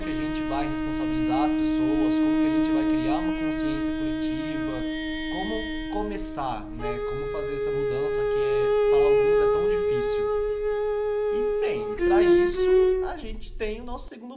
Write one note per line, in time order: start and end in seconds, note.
0.00 6.79 D#4
6.79 11.97 G#4
11.98 12.53 F4
12.54 13.08 F#4